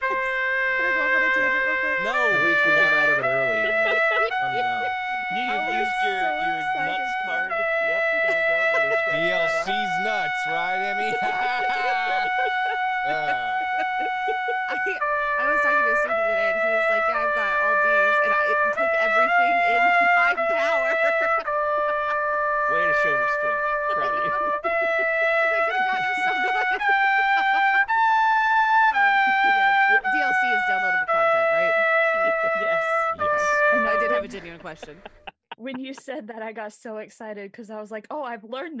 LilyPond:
\new Staff \with { instrumentName = "trumpet" } { \time 4/4 \tempo 4 = 56 c''2 d''4 e''4 | fis''2. e''4~ | e''4 fis''2.~ | fis''2 d''4 e''4 |
d''4. e''8 f''4 e''4 | d''2. e''4 | fis''4 g''4 a''4 g''4 | fis''4 e''2 d''4 | }